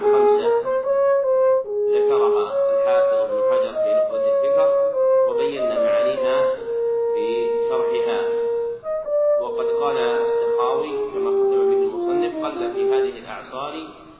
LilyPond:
\new Staff \with { instrumentName = "horn" } { \time 4/4 \tempo 4 = 146 gis'4 ais'8 c''8 cis''4 c''4 | gis'2 cis''2 | c''4 dis''4 cis''2 | c''4 ais'8 dis''8 d''4 c''4 |
ais'1~ | ais'4. dis''8 d''4 ais'4~ | ais'2~ ais'8 gis'8 g'4~ | g'4 f'4 dis'8 f'8 g'4 | }